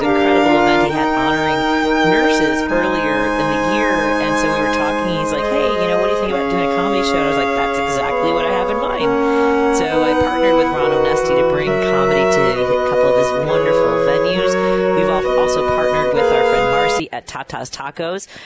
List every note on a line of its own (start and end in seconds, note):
0.00 0.90 D4
0.00 0.46 G4
0.00 2.69 A#4
0.00 0.89 F5
0.46 0.91 F4
0.89 5.38 D#4
0.89 1.81 D#4
0.89 2.68 G5
1.82 2.68 D#3
2.68 6.27 G#3
2.68 6.29 C5
2.68 5.37 G#5
5.39 8.97 G#4
5.39 6.28 D#5
6.27 8.06 C#4
6.27 9.88 C#5
6.27 8.98 F5
8.08 8.98 B3
8.98 9.87 A#3
8.98 9.87 C#4
8.98 11.66 F#5
9.87 10.78 B3
9.87 10.29 D#4
9.87 11.65 B4
10.29 10.74 E4
10.75 11.21 D#3
10.75 13.44 F#4
11.21 11.64 E3
11.64 12.54 F#3
11.64 12.54 A#4
11.64 12.55 E5
12.55 13.47 B3
12.55 14.34 B4
12.55 13.45 D#5
13.45 14.33 E3
13.45 14.34 G#4
13.45 15.24 C#5
14.33 15.22 F#3
14.33 16.13 F#4
14.33 15.21 A#4
15.21 16.12 B3
15.21 17.00 B4
15.21 16.14 D#5
16.12 16.57 A#3
16.12 17.00 G#4
16.12 17.00 F5
16.57 17.00 G#3